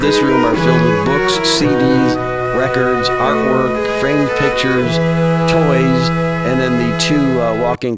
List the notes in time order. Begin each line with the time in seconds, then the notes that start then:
0.00 G#3 D#4 G#4 B4
0.27 A#4
0.52 E3 G#4 B4 C#5
1.06 F#3 F#4 A#4
1.32 E4
1.61 B2 D#4 F#4 B4
2.13 F#4 B4 D#5
2.68 B3
3.22 A3
3.75 G#3 G#4
4.28 B3 A4
4.52 F#4
4.80 E3 G#4 E5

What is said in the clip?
this room are filled with books, CDs, records, artwork, framed pictures, toys, and then the two uh, walk-in